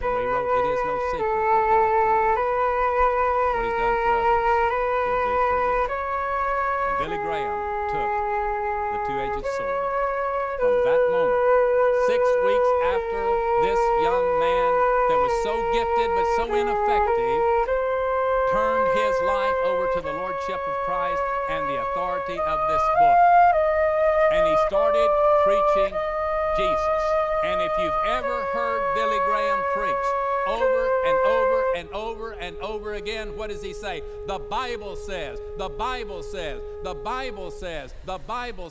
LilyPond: \new Staff \with { instrumentName = "flute" } { \time 4/4 \tempo 4 = 51 b'4 a'4 b'4 ais'4 | b'4 cis''4 gis'2 | cis''4 b'2 ais'4 | b'4 ais'4 gis'8 ais'8 c''4~ |
c''4 cis''2 dis''8 f''8 | dis''4 d''4 dis''2 | cis''2 c''4 gis'4~ | gis'1 | }